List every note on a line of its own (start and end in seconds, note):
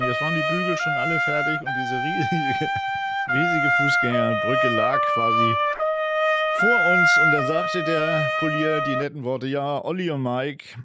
0.00 0.78 D#5
0.78 1.60 F5
1.65 3.28 G5
3.28 4.10 F5
4.11 4.92 D#5
4.92 5.74 D5
5.79 6.58 D#5
6.58 7.37 F5
7.37 9.02 D#5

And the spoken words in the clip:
Jetzt waren die Bügel schon alle fertig und diese riesige, riesige Fußgängerbrücke lag quasi vor uns. Und da sagte der Polier die netten Worte, ja, Olli und Mike,